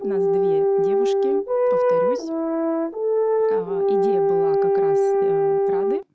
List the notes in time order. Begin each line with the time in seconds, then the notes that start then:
0.00 G4
1.46 B4
2.19 E4
2.92 A4
3.66 G4